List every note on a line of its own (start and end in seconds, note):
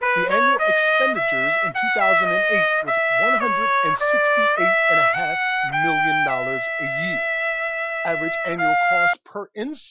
0.01 0.29 B4
0.29 0.57 C#5
0.58 1.14 D#5
1.14 1.71 E5
1.74 2.00 F#5
2.00 2.26 E5
2.26 2.83 D#5
2.86 3.39 E5
3.39 3.97 C#5
4.00 4.56 D5
4.56 5.13 E5
5.13 5.70 F#5
5.72 6.29 G5
6.29 8.57 E5
8.58 9.14 F5